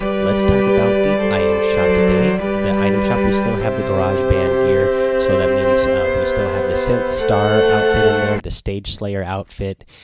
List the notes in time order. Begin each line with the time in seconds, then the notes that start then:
0.00 G3 G4 B4 D5
1.18 A4 C5
1.79 F#3
2.39 G3 G4 B4
3.59 C3 C5 E5
4.83 C4
5.97 B3
7.17 A3 A4 F#5